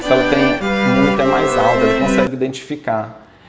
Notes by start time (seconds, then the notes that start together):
0.00 B3 D4 D5 G5
0.60 G3 G4 B4 F5
1.16 C4 C5 E5
1.45 B3
1.73 A3 C4
2.00 G3 B4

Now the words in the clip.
Se ela tem muita é mais alta, ele consegue identificar